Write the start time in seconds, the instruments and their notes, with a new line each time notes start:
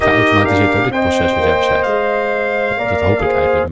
0.00 tuba D#4, trombone G4, horn A#4, trumpet D#5
0.45 tuba D4, trumpet F5
0.90 tuba C4, trombone C5, horn D#5, trumpet G5
1.39 tuba A#3
1.82 tuba G#3, trumpet F5
2.77 tuba A#3, trombone A#4, horn D5
3.20 trombone G#4, horn C5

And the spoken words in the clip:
geautomatiseerd door dit proces wat jij beschrijft. Dat hoop ik eigenlijk een